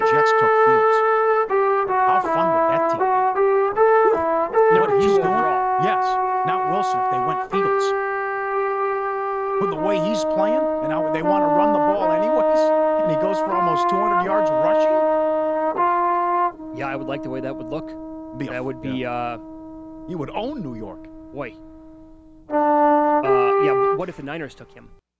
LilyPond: \new Staff \with { instrumentName = "trombone" } { \time 4/4 \tempo 4 = 80 a'2 g'8 fis'8 e'4 | fis'8 g'8 a'8 e'8 a'8 g'8 fis'4~ | fis'2 g'2~ | g'4 dis'2 d'4 |
dis'2 f'4 dis'4~ | dis'4 f'4 dis'2~ | dis'1~ | dis'2 d'4 g'4 | }